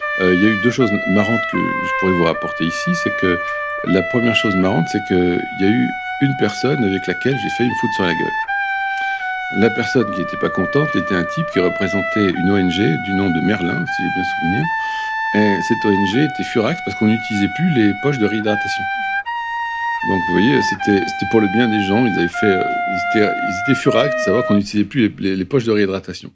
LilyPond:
\new Staff \with { instrumentName = "trumpet" } { \time 4/4 \tempo 4 = 78 d''4 e''4 c''4 d''4~ | d''4 e''4 fis''2~ | fis''4. g''8 a''4 g''4 | fis''4 d''2 e''4 |
fis''2 g''4 a''4~ | a''4 fis''2. | g''4 ais''4 a''4 g''4~ | g''4 f''2 dis''4 | }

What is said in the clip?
il y a eu deux choses marrantes que je pourrais vous rapporter ici. C'est que la première chose marrante, c'est qu'il y a eu une personne avec laquelle j'ai fait une foutre sur la gueule. La personne qui n'était pas contente était un type qui représentait une ONG du nom de Merlin, si j'ai bien souvenir. Et cette ONG était furax parce qu'on n'utilisait plus les poches de réhydratation. Donc, vous voyez, c'était pour le bien des gens. Ils avaient fait, euh, ils étaient, ils étaient furax de savoir qu'on n'utilisait plus les, poches de réhydratation.